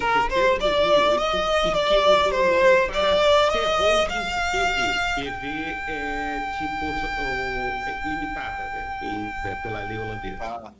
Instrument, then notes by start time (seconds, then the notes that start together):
violin
0.00 A#4
0.29 C5
0.60 D5
1.17 D#5
1.73 D5
2.31 C5
2.93 D5
3.50 D#5
4.09 F5
5.24 G5